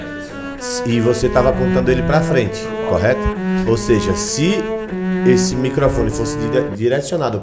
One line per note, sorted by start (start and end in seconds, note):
0.00 0.29 D4
0.31 0.58 C#4
0.58 0.89 B3
0.92 1.23 A3
1.23 1.53 G#3
1.53 1.84 F#3
1.84 2.45 E3
2.46 3.07 A3
3.07 3.36 G#3
3.36 3.66 F#3
3.69 4.27 G#3
4.27 4.88 A3
4.91 5.50 F#3
5.50 6.10 C#3
6.10 6.71 D3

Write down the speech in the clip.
direcional. E você estava apontando ele para frente, correto? Ou seja, se esse microfone fosse dire- direcionado